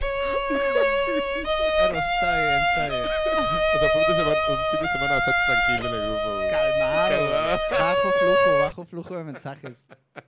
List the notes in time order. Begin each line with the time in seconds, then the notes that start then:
0.00 C#5
1.44 D#5
1.94 F5
2.89 D#5
4.83 F5
5.81 D#5
7.72 C#5